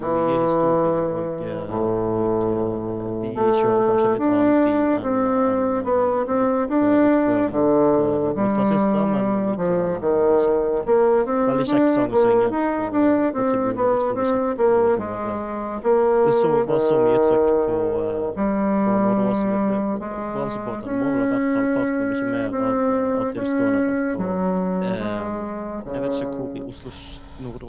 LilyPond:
\new Staff \with { instrumentName = "bassoon" } { \time 4/4 \tempo 4 = 72 e2 a,2 | a4 d'4 c'4 b8 c'8 | d'4 d4 g4. f8 | dis4 ais8 c'8 d'8 ais8 dis'8 d'8 |
c'8 b8 c'8 ais8 gis4 ais4 | dis2 g2 | gis4 cis'2 c'4 | cis'4 fis4 gis4 cis4 | }